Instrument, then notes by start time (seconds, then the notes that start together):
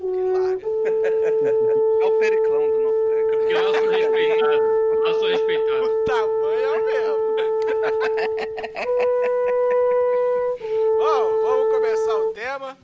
horn
0.00 F#4
0.62 A4
8.83 B4
10.60 A4